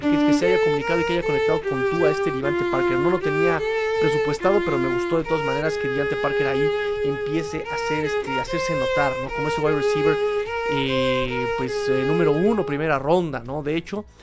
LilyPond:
\new Staff \with { instrumentName = "violin" } { \time 4/4 \tempo 4 = 149 d'4 a'4 ais'4 a'4 | g'2 f'2 | g'4 a'2 f'4~ | f'4 ais'4 gis'2~ |
gis'2. ais'4 | gis'8 ais'8 c''2 ais'4 | gis'2 ais'4 c''4 | ais'4 gis'2. | }